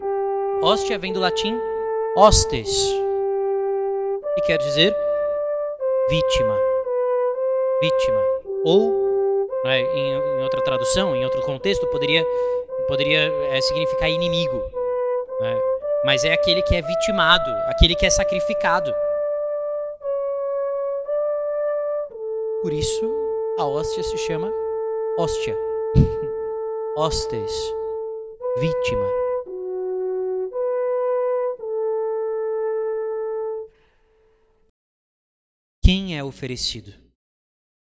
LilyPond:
\new Staff \with { instrumentName = "horn" } { \time 4/4 \tempo 4 = 57 g'4 a'4. g'4. | d''4. c''4 b'8 c''4 | g'4 c''2 b'4 | c''2 b'8 c''8 d''4 |
e''4 d''2 cis''4 | d''4 a'2.~ | a'2. b'4 | fis'4 b'4 a'2 | }